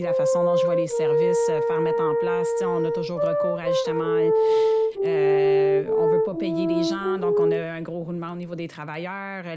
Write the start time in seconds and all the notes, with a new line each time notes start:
0.00 C5
0.89 A#4
3.15 D5
3.63 C5
3.85 A#4
4.03 A4
4.95 G4
5.85 A4
6.32 E4
7.01 F#4
7.19 G#4